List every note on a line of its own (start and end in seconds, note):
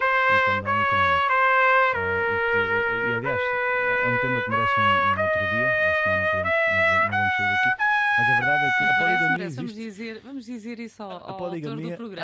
0.00 0.63 C5
0.65 1.29 C#5
1.29 1.93 C5
1.93 3.22 A#4
3.24 4.50 B4
4.50 5.15 C#5
5.16 6.44 D#5
6.44 7.08 E5
7.11 7.76 F#5
7.78 8.41 G#5
8.41 9.36 F#5